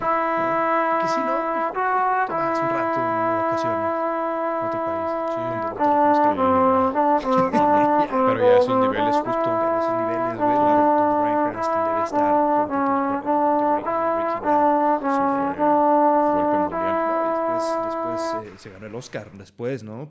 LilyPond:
\new Staff \with { instrumentName = "trombone" } { \time 4/4 \tempo 4 = 104 e'2. fis'4 | e'1~ | e'2 d'4 c'4 | d'8 c'8 d'4 c'8 b8 c'8 d'8 |
e'2 d'2 | e'4 d'4 cis'4 d'4 | e'4 d'4 cis'4 d'4~ | d'4 e'2. | }